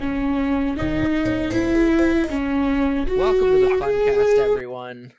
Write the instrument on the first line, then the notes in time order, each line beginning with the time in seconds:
viola
0.00 C#4
0.76 D#4
1.52 E4
2.29 C#4
3.06 F#4
3.81 G#4